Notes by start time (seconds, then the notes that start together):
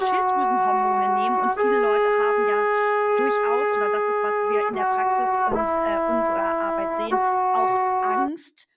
0.00 F#4
1.56 G#4
4.73 F#4
5.53 E4
7.11 F#4